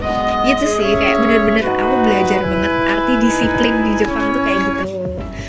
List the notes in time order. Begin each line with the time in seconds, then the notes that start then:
0.00 G#3 B3 D#5
0.61 G#4
0.79 C#4 C#5 E5
1.60 D#4 F#4 B4 F#5
2.41 E4 G#5
3.26 D#4
4.05 C#4 C#5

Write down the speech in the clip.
Gitu sih kayak bener-bener aku belajar banget arti disiplin di Jepang tuh kayak gitu.